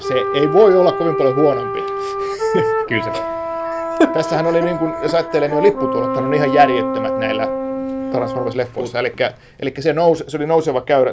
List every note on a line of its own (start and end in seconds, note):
0.00 2.38 G4
2.38 2.86 A4
2.86 5.48 E4
5.48 5.72 D4
5.72 8.58 C4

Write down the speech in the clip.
Se ei voi olla kovin paljon huonompi. Kyllä se voi. Tässähän oli, niin kuin, jos ajattelee, niin lipputulot on ihan järjettömät näillä Transformers-leffoissa. Eli, eli se, nous, se oli nouseva käyrä.